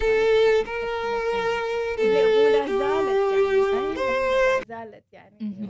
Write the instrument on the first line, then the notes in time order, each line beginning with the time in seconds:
violin
0.00 A4
0.65 A#4
1.97 A4
2.66 G4
3.95 C5